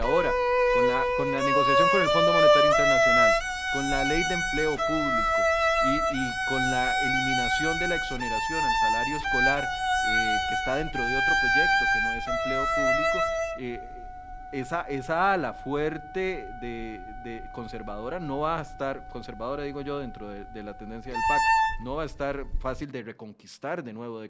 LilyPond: \new Staff \with { instrumentName = "violin" } { \time 4/4 \tempo 4 = 88 b'2 cis''4 d''4 | e''4 fis''2 e''4~ | e''4 fis''2. | a''4. g''8 fis''2 |
g''2 e''2 | fis''1~ | fis''1~ | fis''2. a''4 | }